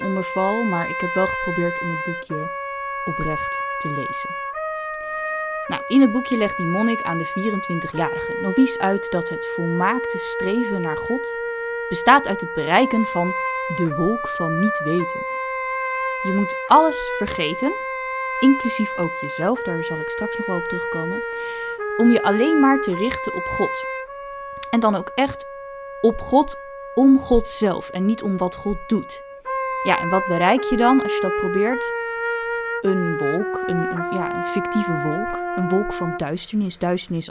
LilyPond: \new Staff \with { instrumentName = "trumpet" } { \time 4/4 \tempo 4 = 53 c''2 cis''2 | dis''4 cis''2 ais'4~ | ais'2.~ ais'16 c''8.~ | c''16 d''4 c''4. b'8 c''8.~ |
c''4~ c''16 ais'2 gis'8.~ | gis'16 c''4 cis''2~ cis''8.~ | cis''2 c''4 gis'4 | ais'4 gis'8 fis'8 f'2 | }